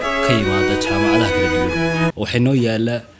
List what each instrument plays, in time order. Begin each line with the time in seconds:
0.00 cello C#4, viola G#4, violin C#5 E5
0.39 cello D#4, viola F#4, violin B4 F#5
0.83 viola E4, cello E4, violin G#5
1.24 cello B3, viola D#4, violin F#5
1.68 cello E3, viola E4, violin G#5
1.93 viola D#4